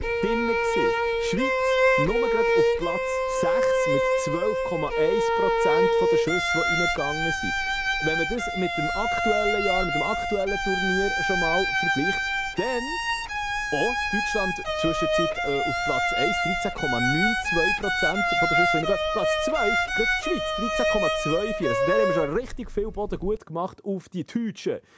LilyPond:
\new Staff \with { instrumentName = "violin" } { \time 4/4 \tempo 4 = 86 ais'2 c''4 ais'4 | c''2. ais'4~ | ais'4 f''4 g''2 | f''2. g''4~ |
g''2 ais''4 gis''4~ | gis''4 dis''4 f''2 | fis''4 gis''8 fis''8 f''4 dis''4 | f''8 fis''8 dis''2 cis''4 | }